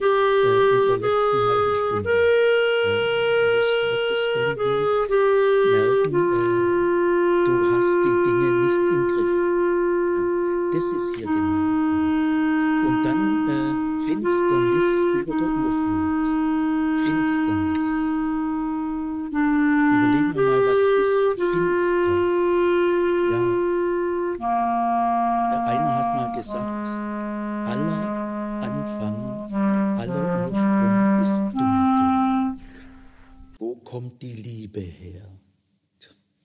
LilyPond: \new Staff \with { instrumentName = "clarinet" } { \time 4/4 \tempo 4 = 59 g'4 gis'4 ais'2~ | ais'8 gis'8 g'4 f'2~ | f'2. dis'4~ | dis'2 f'4 dis'4~ |
dis'2. d'4 | g'4 f'2. | ais2 gis2~ | gis4 g8 f8 g4 c'4 | }